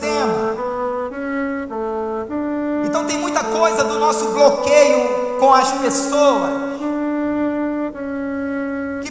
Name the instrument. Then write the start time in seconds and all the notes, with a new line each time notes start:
bassoon
0.00 A3
0.55 B3
1.10 C#4
1.69 A3
2.28 D4
3.41 A3
4.54 B3
5.66 C#4
6.79 D4
7.93 C#4